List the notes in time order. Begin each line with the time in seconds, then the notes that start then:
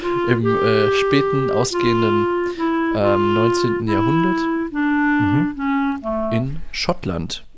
0.00 F4
0.41 G4
1.70 F4
2.55 E4
3.01 F4
3.84 E4
4.71 D4
5.55 C#4
6.01 A3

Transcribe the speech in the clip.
im äh, späten, ausgehenden 19. Ähm, Jahrhundert mhm. in Schottland.